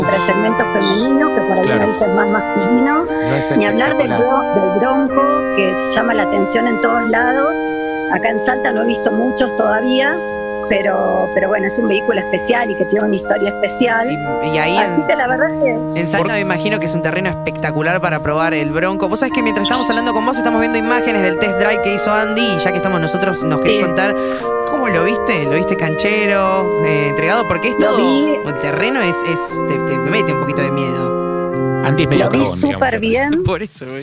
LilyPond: <<
  \new Staff \with { instrumentName = "trumpet" } { \time 4/4 \tempo 4 = 59 c''8 d''8 dis''4 f''4 g''4~ | g''4 dis''4 f''4 g''4 | gis''1~ | gis''4 f''2 g''4~ |
g''2. ais''4 | g''4 f''4 g''4 dis''4 | d''4 dis''4 c''2 | ais'4 c''4 gis'4 g'4 | }
  \new Staff \with { instrumentName = "horn" } { \time 4/4 a'4 g'8 a'8 ais'4. c''8 | d''4 c''4. ais'4. | c''1~ | c''2 ais'2~ |
ais'1~ | ais'8 dis''8 d''2 c''4 | ais'2 gis'2 | g'8 f'8 g'4 f'4. e'8 | }
  \new Staff \with { instrumentName = "trombone" } { \time 4/4 f'4 dis'4 d'4 dis'4 | d'4 g'4 f'4 dis'4~ | dis'1~ | dis'2 d'4 dis'4~ |
dis'2. f'4 | dis'8 ais'4 gis'8 g'2 | f'4 dis'2. | e'8 f'8 c'2. | }
  \new Staff \with { instrumentName = "tuba" } { \time 4/4 f4 c'4 ais4 dis'4 | b4 c'4 d'4 dis'4 | gis1~ | gis2 ais4 dis4~ |
dis2 dis'4 d'4 | dis'4 ais4 b4 c'4 | ais8 gis8 g4 gis2 | cis'4 e4 f4 c4 | }
>>